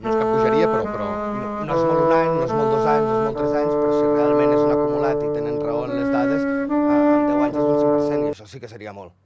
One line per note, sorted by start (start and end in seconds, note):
0.03 0.83 A3
0.83 1.66 G#3
1.67 2.47 E3
2.47 3.31 A3
3.34 5.84 D3
5.86 6.68 C#4
6.68 7.51 D4
7.51 8.33 D3